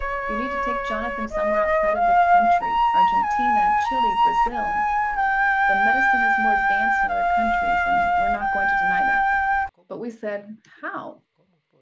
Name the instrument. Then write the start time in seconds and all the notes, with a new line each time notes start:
flute
0.00 C#5
1.30 D#5
1.94 F5
2.60 A#5
3.23 G#5
3.84 A#5
4.52 G#5
5.16 G5
7.08 F5
8.39 G5